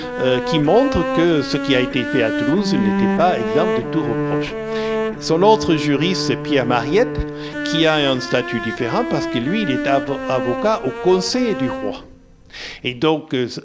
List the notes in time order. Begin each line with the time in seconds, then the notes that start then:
0.00 B3
0.65 C4
1.28 C#4
1.94 D4
2.57 G3
3.21 A3
3.82 D3
4.49 A3
5.14 D3
7.52 D4
7.84 D#4
7.99 E4
8.16 F4
8.78 E4
9.44 D4
10.07 C4
10.69 A#3
11.32 C4